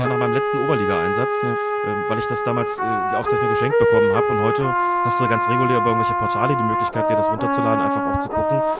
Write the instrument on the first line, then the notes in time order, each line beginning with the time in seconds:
trombone
0.03 G#4
2.77 F#4
3.25 G#4
3.70 A#4
4.15 G#4
4.62 F4
6.93 D#4
7.37 C#4
8.31 D#4